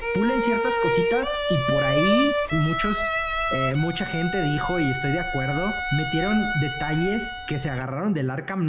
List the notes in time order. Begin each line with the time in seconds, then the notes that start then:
0.00 A#4
1.22 D5
2.48 E5
3.74 F#5